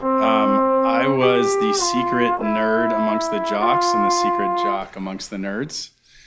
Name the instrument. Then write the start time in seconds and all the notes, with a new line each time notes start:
trombone
0.00 C4
1.20 G4
1.79 F4
2.40 E4
3.60 F4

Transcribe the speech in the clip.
Um, I was the secret nerd amongst the jocks and the secret jock amongst the nerds